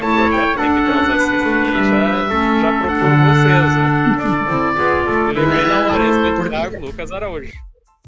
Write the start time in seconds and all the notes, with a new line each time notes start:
0.00 A3 E4 C#5 A5
0.31 G5
0.55 D4 A4 F#5
0.84 C#4
1.11 B3
1.18 B4
1.44 A3
1.73 G3 E5
2.28 A3 C#4 A4
2.86 D4 F#5
3.02 D3
4.16 D4 D5
4.47 C4 E4
4.75 B3 F4 G#4
5.06 A3 A4
5.34 G#3 E4 B4 E5
5.88 A3 A4 C5